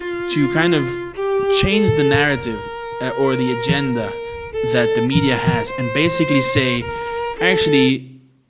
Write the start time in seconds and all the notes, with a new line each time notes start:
0.00 F4
1.16 G4
1.70 A4
2.27 A#4
4.52 A4
5.10 A#4
5.66 C5
6.79 A#4
7.38 A4